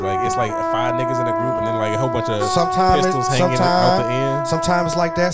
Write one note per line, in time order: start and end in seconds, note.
0.00 0.48 F#4
0.48 2.39 E4
2.39 3.36 F#4
3.39 5.32 E4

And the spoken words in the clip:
Like it's like five niggas in a group and then like a whole bunch of Sometimes pistols it's hanging out sometimes the end. sometimes it's like that.